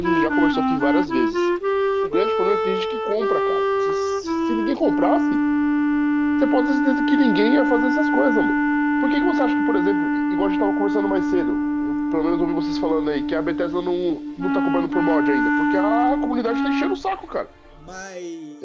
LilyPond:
\new Staff \with { instrumentName = "clarinet" } { \time 4/4 \tempo 4 = 113 e'8 d'8 c'8 d'8 e'8 f'8 g'4 | a'2 g'2 | e'4 d'2.~ | d'1~ |
d'1~ | d'1~ | d'2. cis'4 | d'2. cis'4 | }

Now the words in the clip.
a gente já conversou aqui várias vezes. O grande problema é que tem gente que compra, cara. Se, se ninguém comprasse, você pode ter certeza que ninguém ia fazer essas coisas, mano. Por que, que você acha que, por exemplo, igual a gente tava conversando mais cedo, eu pelo menos ouvi vocês falando aí, que a Bethesda não, não tá cobrando por mod ainda? Porque a comunidade tá enchendo o saco, cara. Mas